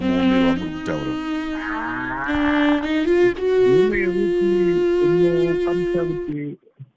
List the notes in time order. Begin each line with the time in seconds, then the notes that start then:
0.00 C4
0.57 D#4
2.26 D4
2.83 D#4
3.05 F4
3.37 F#4
3.91 F4